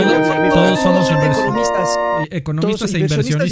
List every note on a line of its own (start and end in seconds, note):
0.00 0.38 D#4
0.00 1.47 D#4
0.00 0.75 A#4
0.00 0.75 G5
0.41 0.76 D4
0.75 1.51 C4
0.75 1.50 C5
0.75 1.50 A5
1.47 2.22 F4
1.53 2.24 A#3
1.53 2.24 D5
1.53 2.24 A#5